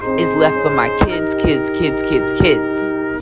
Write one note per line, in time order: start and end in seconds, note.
0.00 0.53 C4
0.00 3.20 D#4
0.00 1.08 G#4
0.00 1.07 C5
0.53 1.06 C#4
1.06 3.20 D#4
1.06 3.20 G4
1.06 3.20 A#4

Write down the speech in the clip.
is left for my kids, kids, kids, kids, kids.